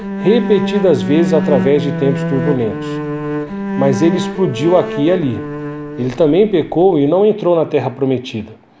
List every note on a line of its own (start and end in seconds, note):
0.00 0.87 G3
0.87 1.73 F#3
1.73 2.60 E3
2.60 3.47 D3
3.48 4.34 G3
4.34 5.21 A3
5.22 6.09 D3